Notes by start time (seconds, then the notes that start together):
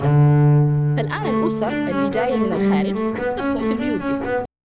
0.00 D3
1.23 A3
1.69 D4
1.91 C#4
2.12 B3
2.30 A3
2.55 G3
2.94 A3
3.18 B3
3.37 C#4
3.60 A3
3.79 D4
3.99 C#4
4.24 B3